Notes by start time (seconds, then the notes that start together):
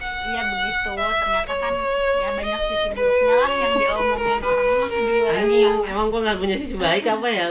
0.00 F#5
0.97 E5
1.47 C#5
2.43 D#5
2.96 B4
3.45 C#5
3.95 B4
4.16 A#4
4.42 B4
4.89 A#4
5.38 G#4